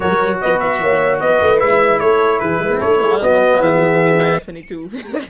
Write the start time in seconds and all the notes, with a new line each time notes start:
0.00 F#3 F#4 A#4 C#5
0.41 B3 B4 D#5
0.59 E5
0.81 A#3 C#5
1.20 B3 B4 D#5
1.41 A3
1.59 G#3 E4 E5
1.99 A3 A4 C#5
2.39 E3 G#4 B4
2.59 G#3 B4
2.79 A3 A4 C#5
3.01 G#4
3.20 B3 F#4 D#5
3.59 E3 G#4 E5